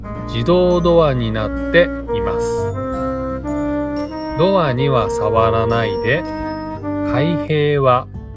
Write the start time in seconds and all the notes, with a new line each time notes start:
0.03 G#3
1.35 C#4
2.06 A#3
2.72 C4
3.42 D4
4.08 D#4
4.77 A#3
6.12 D#4
6.81 D4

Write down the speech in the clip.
自動ドアになっています。ドアには触らないで、開閉は